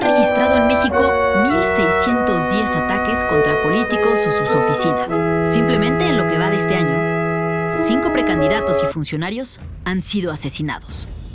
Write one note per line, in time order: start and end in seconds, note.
0.00 0.91 B3
0.00 0.30 D4
0.00 0.88 D5
0.00 0.91 G5
0.30 0.89 E4
0.88 1.51 A#3
0.88 3.88 F#4
0.88 1.48 C#5
0.88 1.50 F#5
1.50 2.10 F#3
1.50 2.10 A#4
1.50 2.07 E5
2.07 3.29 B3
2.07 8.34 B4
2.07 5.04 D#5
3.29 3.87 A3
3.87 4.47 G#3
3.87 4.47 G#4
4.47 5.06 B3
4.47 4.77 A4
4.77 5.07 F#4
5.06 7.73 E3
5.06 8.92 G#4
5.06 8.92 E5
7.75 8.04 E4
8.05 8.35 D#4
8.35 8.92 C#4
8.35 8.92 C#5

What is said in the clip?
registrado en México 1.610 ataques contra políticos o sus oficinas. Simplemente en lo que va de este año, cinco precandidatos y funcionarios han sido asesinados.